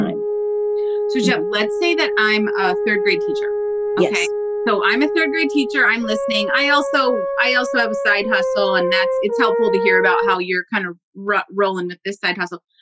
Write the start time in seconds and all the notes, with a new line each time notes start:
0.00 G#4
6.00 C#5
8.20 C5
9.28 A#4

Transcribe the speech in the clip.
time. So, jeff mm-hmm. let's say that I'm a third grade teacher. Okay. Yes. So I'm a third grade teacher. I'm listening. I also I also have a side hustle, and that's it's helpful to hear about how you're kind of r- rolling with this side hustle.